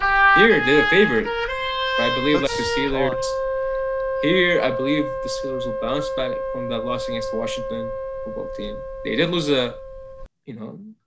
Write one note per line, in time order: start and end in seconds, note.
0.00 0.48 G4
0.48 1.21 G#4
1.24 1.48 A#4
1.48 2.45 C5
2.47 2.91 A#4
2.91 10.22 C5